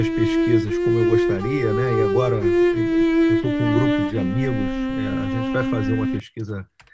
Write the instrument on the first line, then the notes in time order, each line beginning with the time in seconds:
viola
0.00 E4
0.69 F4
1.39 G4
2.41 F4
2.74 E4
3.43 D4
4.14 C4